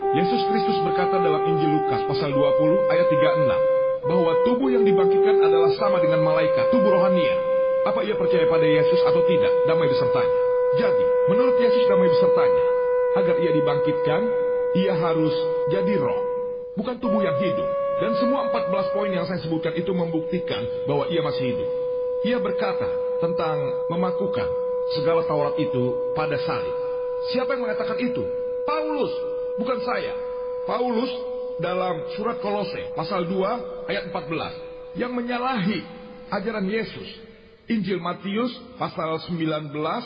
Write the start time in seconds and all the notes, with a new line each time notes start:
0.00 G4
2.29 C5
4.02 B4
4.62 G4
5.77 C5
8.09 B4
17.01 C#5
19.33 B4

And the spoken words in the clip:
Yesus Kristus berkata dalam Injil Lukas pasal 20 ayat 36 bahwa tubuh yang dibangkitkan adalah sama dengan malaikat, tubuh rohania. Apa ia percaya pada Yesus atau tidak? Damai besertanya. Jadi, menurut Yesus damai besertanya, agar ia dibangkitkan, ia harus jadi roh, bukan tubuh yang hidup. Dan semua 14 poin yang saya sebutkan itu membuktikan bahwa ia masih hidup. Ia berkata tentang memakukan. segala Taurat itu pada salib. Siapa yang mengatakan itu? Paulus, bukan saya. Paulus dalam surat Kolose pasal 2 ayat 14 yang menyalahi ajaran Yesus. Injil Matius pasal 19